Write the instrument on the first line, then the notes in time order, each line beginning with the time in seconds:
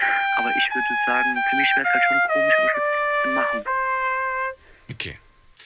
trumpet
0.00 G5
0.69 G#5
1.35 G5
1.83 F5
2.28 D#5
2.73 D5
3.66 C5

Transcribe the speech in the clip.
aber ich würde sagen, für mich wäre es halt schon komisch, aber ich würde es trotzdem machen. Okay.